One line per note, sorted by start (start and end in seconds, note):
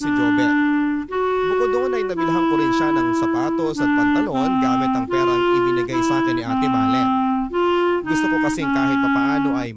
0.00 1.07 D4
1.08 2.13 F#4
2.13 3.74 E4
3.74 4.27 D4
4.31 5.07 C4
5.07 5.87 F4
5.89 6.42 E4
6.45 7.50 C4
7.50 8.03 F4
8.03 8.56 D#4
8.58 9.65 C#4